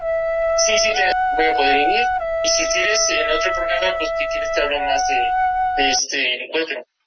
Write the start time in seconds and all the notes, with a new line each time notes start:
0.00 E5
0.93 F#5
2.18 E5
4.73 F#5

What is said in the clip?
Sí, sí, te voy a poder ir. Y si quieres, en otro programa, pues si quieres te hablo más de, de este encuentro.